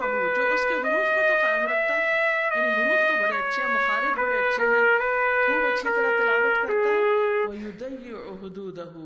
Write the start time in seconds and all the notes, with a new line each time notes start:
0.00 B4
0.83 D#5
1.67 E5
2.50 D#5
3.31 C#5
4.17 B4
4.58 A#4
4.99 B4
5.84 A#4
6.68 G#4